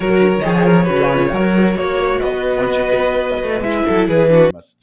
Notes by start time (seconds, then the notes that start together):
0.00 F#3 F#4 A#4 C#5
0.42 F3 G#4
0.65 A#4
0.84 C#3 F#4 B4
1.13 F4
1.31 F#3 F#4 A#4
1.76 A#3 C#5
2.20 B3 B4 D#5
3.42 A3
3.60 G#3 E4 E5
3.86 F#3 A4
4.08 E3 G#4 B4
4.29 D4 F#4